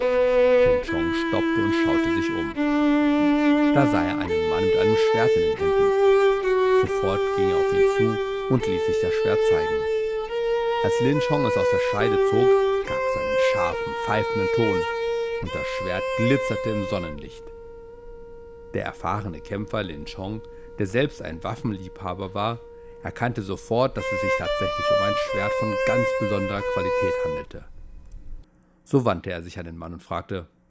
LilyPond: \new Staff \with { instrumentName = "violin" } { \time 4/4 \tempo 4 = 70 b4 e'2 d'4~ | d'4 a'4. g'4 fis'8 | g'2 a'2 | ais'4 b'4 g'4 c''4 |
ais'2 c''2 | ais'1~ | ais'1 | c''8 d''4 c''4. b'4 | }